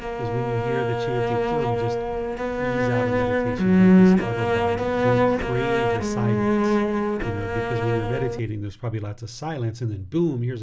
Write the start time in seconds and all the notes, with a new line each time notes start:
0.00 A#3
2.37 B3
3.58 F#3
4.19 A#3
4.78 B3
5.42 A#3
6.00 G#3
7.22 A#3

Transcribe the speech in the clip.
is when you hear the chanting come, just ease out of meditation. Don't be startled by it. Don't crave the silence, you know, because when you're meditating, there's probably lots of silence, and then boom, here's